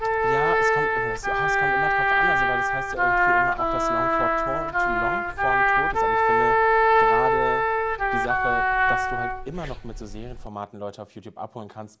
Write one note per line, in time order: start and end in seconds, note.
0.00 1.18 A4
1.22 2.96 G4
2.96 3.55 F4
3.57 4.72 E4
4.72 5.31 F4
5.36 5.94 G4
5.94 7.98 A4
7.98 8.27 G4
8.27 9.45 F#4